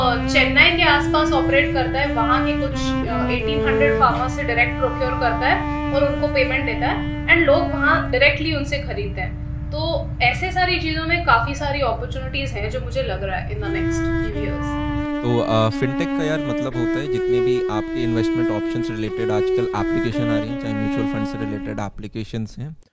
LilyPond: \new Staff \with { instrumentName = "viola" } { \time 4/4 \tempo 4 = 88 c'4 e'2 d'4 | c'8 b8 a4 d'2~ | d'2. cis'4 | d'1~ |
d'1 | e'4 d'2 cis'4 | d'8 e'8 fis'4 e'2 | fis'4 e'8 d'8 cis'2 | }